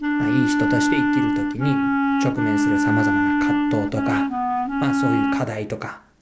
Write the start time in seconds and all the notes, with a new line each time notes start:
0.00 D4
1.57 C#4
2.34 D4
3.91 C#4
4.29 B3
4.67 C#4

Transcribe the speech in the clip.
まあ、いい人として生きるときに直面する様々な葛藤とか、まあそういう課題とか、